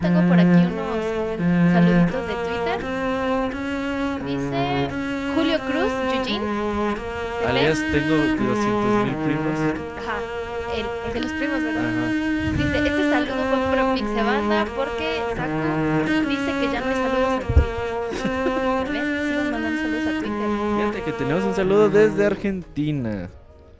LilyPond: \new Staff \with { instrumentName = "cello" } { \time 4/4 \tempo 4 = 86 f4 a4 f4 ais4 | c'4 cis'4 cis4 cis'4 | c'4 gis4 ais4 dis'4 | gis4 dis4 ais2 |
dis'2 d'4 c'4 | gis4 ais4 dis4 dis'16 cis'8. | c'4 ais4 c'4 d'4 | dis'4 gis4 ais4 dis4 | }